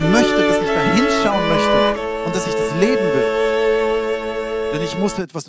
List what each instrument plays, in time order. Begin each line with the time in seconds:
0.00 cello D4, viola F#4, violin A4 D5
0.64 cello C#4, viola E4, violin E5
1.29 cello G#3, violin B4 D5
1.95 cello A3, violin A4 C#5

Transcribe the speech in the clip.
möchte, dass ich da hinschauen möchte und dass ich das leben will. Denn ich muss etwas